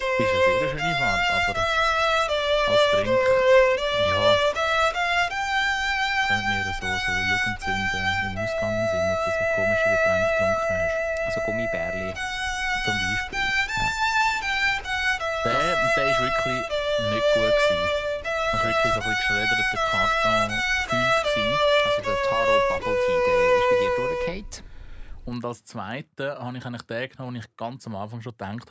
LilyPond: \new Staff \with { instrumentName = "violin" } { \time 4/4 \tempo 4 = 79 c''4 f''4 e''4 d''4 | c''4 d''4 e''8 f''8 g''4~ | g''4 fis''4 g''4 e''4~ | e''1 |
fis''4. g''8 a''4 g''8 fis''8 | e''2 d''2 | e''4 fis''4 e''4 fis''8 e''8 | d''4 cis''4 b'2 | }